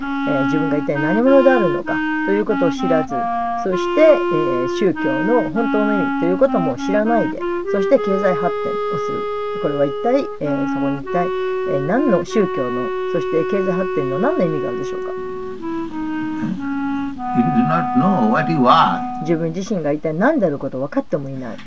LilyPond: \new Staff \with { instrumentName = "clarinet" } { \time 4/4 \tempo 4 = 98 cis'4. dis'8 f'4 dis'4 | cis'8 c'8 ais4 f'2 | dis'4 cis'4. c'8 cis'8 dis'8 | f'8 g'8 gis'2.~ |
gis'4 cis'4 fis'4. f'8 | fis'1~ | fis'4. e'8 dis'4 cis'4 | b1 | }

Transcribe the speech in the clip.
えー自分が一体何者であるのかということを知らずそして、えー宗教の本当の意味ということも知らないでそして経済発展をするこれは一体、えー、そこに一体、えー、何の宗教のそして経済発展の何の意味があるでしょうか自分自身が一体何であることを分かってもいない。